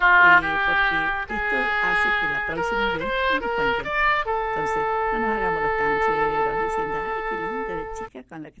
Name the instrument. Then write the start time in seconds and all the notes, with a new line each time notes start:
oboe
0.00 F4
0.41 G4
1.29 G#4
2.56 A#4
2.99 C5
3.40 A#4
3.84 D5
4.25 A4